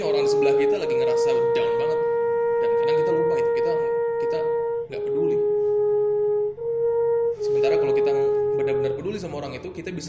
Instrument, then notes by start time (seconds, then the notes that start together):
horn
0.00 G#4
0.78 A#4
4.90 G#4
6.57 A#4
7.37 G#4